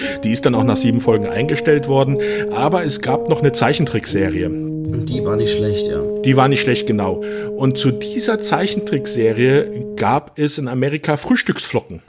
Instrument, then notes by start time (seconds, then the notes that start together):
tuba
0.00 C#4
0.53 C4
1.04 A#3
2.06 G#3
3.05 A#3
4.09 D#3
5.11 G#3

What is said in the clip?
Die ist dann auch nach sieben Folgen eingestellt worden. Aber es gab noch eine Zeichentrickserie. Und die war nicht schlecht, ja. Die war nicht schlecht, genau. Und zu dieser Zeichentrickserie gab es in Amerika Frühstücksflocken.